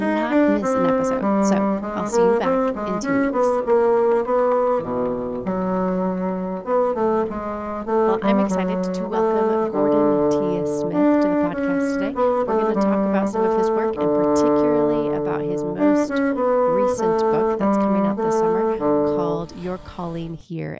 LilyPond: \new Staff \with { instrumentName = "bassoon" } { \time 4/4 \tempo 4 = 99 dis'8 d'8 c'4 g4 gis8 ais8 | c'8 gis8 cis'8 b8 ais4 b4 | b,4 fis2 b8 a8 | gis4 a8 g8 fis4 a4 |
d2 d'4 cis'4 | b8 a8 g4 a4 d4~ | d2 d'8 cis'8 b4 | a4 g4 a4 d4 | }